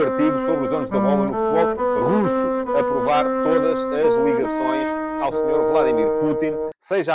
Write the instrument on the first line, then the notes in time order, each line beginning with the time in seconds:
bassoon
0.00 C4
0.90 G3
1.31 A3
1.76 B3
2.22 C4
2.65 B3
3.10 C4
4.01 A#3
4.41 D#4
5.29 D#3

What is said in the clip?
artigo sobre os donos da bola no futebol russo, a provar todas as ligações ao senhor Vladimir Putin, seja